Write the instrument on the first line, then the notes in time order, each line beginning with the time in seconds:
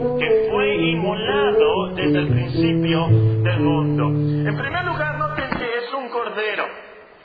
tuba
0.00 B3
0.25 A3
0.50 G#3
0.74 E3
1.00 F#3
1.27 G#3
1.52 A3
1.73 F#3
2.01 D3
2.27 B2
2.54 E3
3.07 A2
3.55 D3